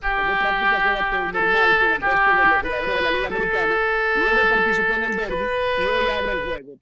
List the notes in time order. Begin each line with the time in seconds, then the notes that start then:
0.02 G4
1.33 A4
2.01 G4
2.63 B4
3.30 A4
5.29 B4